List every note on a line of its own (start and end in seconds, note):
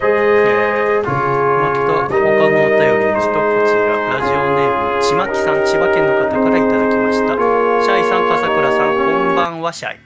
0.00 1.06 G#3
0.00 1.04 G#4
0.00 1.05 C5
0.00 1.03 D#5
1.04 2.08 C#3
1.04 2.09 F4
1.04 2.10 G#4
1.04 2.10 C#5
2.08 3.13 G3
2.08 4.19 D#4
2.08 3.15 A#4
2.08 3.14 D#5
3.14 4.21 G#3
3.14 5.25 G#4
3.14 4.18 C5
4.18 6.32 C#4
4.18 5.24 F4
4.18 5.24 G#4
5.24 7.36 D#4
5.24 6.30 G4
5.24 6.29 A#4
6.30 7.37 C4
6.30 8.41 G#4
6.30 7.38 C5
7.36 9.46 A#3
7.36 8.41 F4
7.36 9.46 C#5
8.42 8.94 D#4
8.42 9.46 G4
8.94 9.46 C#4